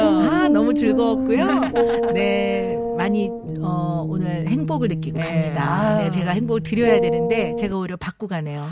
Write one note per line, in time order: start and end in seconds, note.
0.00 0.41 D#4
0.41 0.83 D4
0.83 1.69 C4
1.73 3.44 A#3
3.44 6.83 D#3
6.83 7.68 A#3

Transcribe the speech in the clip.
아, 너무 즐거웠고요. 네, 많이 어, 오늘 행복을 느끼고 네. 갑니다. 아. 네, 제가 행복을 드려야 되는데 제가 오히려 받고 가네요.